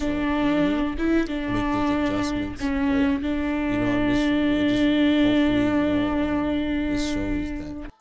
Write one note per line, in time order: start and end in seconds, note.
0.00 0.96 D4
0.98 1.27 E4
1.27 2.56 D4
2.60 3.22 C#4
3.22 7.89 D4